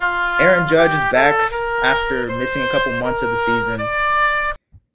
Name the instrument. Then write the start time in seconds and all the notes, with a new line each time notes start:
oboe
0.00 F4
0.76 G4
1.14 A4
1.51 A#4
2.28 C5
3.03 A#4
3.78 D5